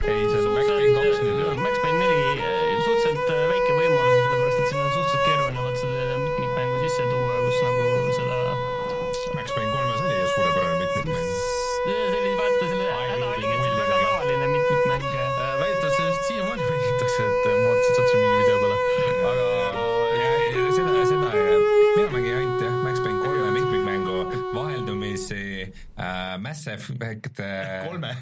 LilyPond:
\new Staff \with { instrumentName = "violin" } { \time 4/4 \tempo 4 = 76 gis'2 b'4 ais'4 | b'2 cis''4 b'4~ | b'1 | cis''2 b'2~ |
b'4 cis''4 b'4 cis''4~ | cis''4 b'2.~ | b'4 ais'4 fis'4 gis'4 | fis'1 | }